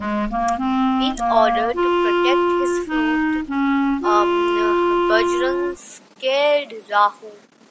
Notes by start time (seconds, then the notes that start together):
0.00 G#3
0.30 A#3
0.58 C4
1.16 A#3
1.73 F4
2.86 D#4
3.47 C#4
4.01 F4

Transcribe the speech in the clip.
In order to protect his fruit, um, Bajrang scared Rahu.